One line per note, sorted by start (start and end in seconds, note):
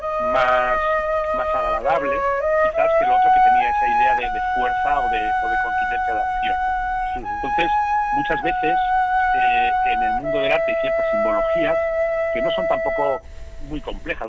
0.00 1.80 D#5
1.82 2.41 C#5
2.41 2.71 D#5
2.73 3.02 E5
3.02 3.60 F#5
3.60 4.20 G#5
4.20 7.20 F#5
7.22 8.41 G#5
8.41 10.21 F#5
10.22 13.22 E5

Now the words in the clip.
más, más agradable, quizás que el otro que tenía esa idea de, fuerza o de, o de, contundencia de acción. Entonces, muchas veces eh, en el mundo del arte hay ciertas simbologías que no son tampoco muy complejas.